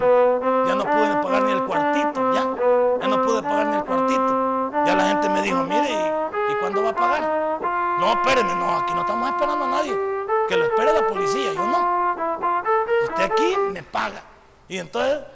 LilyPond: \new Staff \with { instrumentName = "trombone" } { \time 4/4 \tempo 4 = 140 b4 c'4 d'4 c'4 | d'4 c'4 b4 c'4 | d'4 c'2 d'4~ | d'8. c'8 d'8 dis'4 gis'4 g'16~ |
g'16 f'8 dis'4 f'2~ f'16~ | f'2. g'4 | a'8 ais'8 a'4 g'4 f'4~ | f'8 e'8 f'8 a'8 ais'8 e'8 a'8 g'8 | }